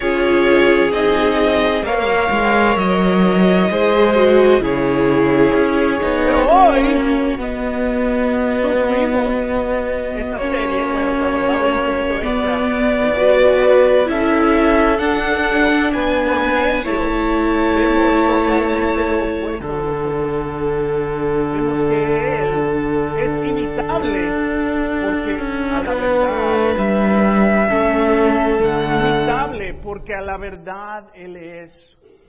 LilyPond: <<
  \new Staff \with { instrumentName = "violin" } { \time 4/4 \tempo 4 = 65 cis''4 dis''4 f''4 dis''4~ | dis''4 cis''2. | dis''2.~ dis''16 cis''8.~ | cis''4~ cis''16 d''2 e''8.~ |
e''16 fis''4 gis''4 a''4.~ a''16~ | a''4~ a''16 fis''2~ fis''8.~ | fis''1~ | fis''4 e''2 fis''4 | }
  \new Staff \with { instrumentName = "violin" } { \time 4/4 gis'2 cis''2 | c''4 gis'2 fis'4~ | fis'1~ | fis'2~ fis'16 b'4 a'8.~ |
a'4~ a'16 b'4 cis''4.~ cis''16~ | cis''4~ cis''16 a'2~ a'8.~ | a'1 | b'2 a'2 | }
  \new Staff \with { instrumentName = "viola" } { \time 4/4 f'4 dis'4 ais'2 | gis'8 fis'8 e'4. dis'8 cis'4 | b2.~ b16 cis'8.~ | cis'4~ cis'16 b4 fis'4 e'8.~ |
e'16 d'2 e'4.~ e'16~ | e'4~ e'16 d'2~ d'8.~ | d'1~ | d'2 cis'4 a4 | }
  \new Staff \with { instrumentName = "cello" } { \time 4/4 cis'4 c'4 ais8 gis8 fis4 | gis4 cis4 cis'8 b8 ais4 | b2.~ b16 ais8.~ | ais4~ ais16 b2 cis'8.~ |
cis'16 d'4 b4 a4.~ a16~ | a4~ a16 d2~ d8.~ | d2 d'4. cis'8 | b8 a8 g4 a4 d4 | }
>>